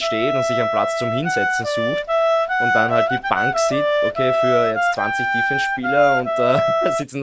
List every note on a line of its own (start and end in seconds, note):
0.00 1.23 E5
1.23 1.63 F#5
1.63 2.04 D5
2.07 2.48 E5
2.48 2.89 F#5
2.89 3.08 E5
3.08 3.18 F#5
3.22 3.32 G5
3.34 3.53 F#5
3.53 3.70 E5
3.70 4.12 D5
4.14 4.74 E5
4.74 4.95 F5
4.96 5.79 G5
5.82 6.23 F5
6.24 7.03 E5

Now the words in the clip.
steht und sich einen Platz zum Hinsetzen sucht und dann halt die Bank sieht, okay, für jetzt 20 Defense-Spieler und da äh, sitzen